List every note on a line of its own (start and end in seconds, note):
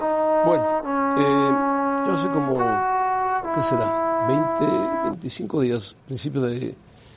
0.00 0.83 D#4
0.83 2.54 C#4
2.58 3.43 F#4
3.43 5.14 E4